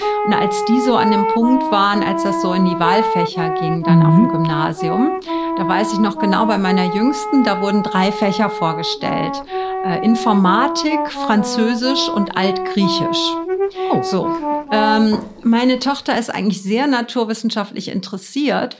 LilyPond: \new Staff \with { instrumentName = "saxophone" } { \time 4/4 \tempo 4 = 127 gis'2 a'4 dis'4 | e'2 a'4 fis'4 | e'2 fis'4 e'4~ | e'4 dis'4 gis'2~ |
gis'2. cis'4 | fis'2 e'4 d'8 cis'8 | b4 e'4 fis'4 e'4~ | e'8 fis'16 g'16 fis'4 e'8 d'8 cis'4 | }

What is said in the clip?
und als die so an dem Punkt waren, als das so in die Wahlfächer ging, dann mhm. auf dem Gymnasium, da weiß ich noch genau bei meiner Jüngsten, da wurden drei Fächer vorgestellt Informatik, Französisch und Altgriechisch. Oh. So. Ähm, meine Tochter ist eigentlich sehr naturwissenschaftlich interessiert.